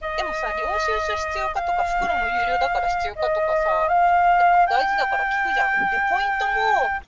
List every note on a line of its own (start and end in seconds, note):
0.01 1.54 D#5
1.54 3.10 F5
3.15 3.88 D#5
3.88 4.66 F5
4.66 7.00 G5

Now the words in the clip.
でもさ領収書必要かとか袋も有料だから必要かとかさやっぱ大事だから聞くじゃんでポイントも